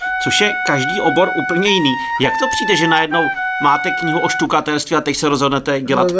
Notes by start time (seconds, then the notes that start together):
0.00 F#5
1.65 A#5
2.21 A5
3.10 G5
3.35 F#5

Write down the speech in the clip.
což je každý obor úplně jiný. Jak to přijde, že najednou máte knihu o štukaterství a teď se rozhodnete dělat no,